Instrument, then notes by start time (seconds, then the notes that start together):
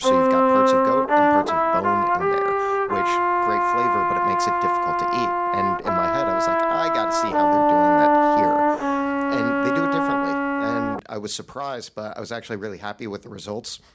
trombone
0.02 C4
1.08 D4
1.47 E4
1.83 F4
2.20 G4
2.89 F4
5.86 E4
7.31 D4
8.78 C#4